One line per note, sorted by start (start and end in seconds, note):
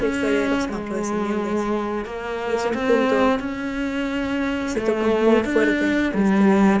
0.00 0.68 C#4
0.68 2.05 G#3
2.05 2.73 A#3
2.74 3.39 C4
3.39 4.75 C#4
4.78 5.44 A3
5.44 6.12 D4
6.13 6.80 G3